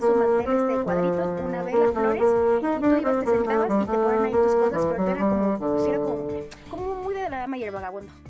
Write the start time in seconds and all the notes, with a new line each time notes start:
0.00 A#3
0.44 C4
0.85 F3
1.71 A#3
1.94 A3
2.18 A#3
2.61 D#4
2.80 D4
3.03 C4
3.25 A#3
3.45 A3
3.67 G3
3.86 A3
4.31 A#3
4.72 E3
4.97 F#3
5.18 G3
5.59 D3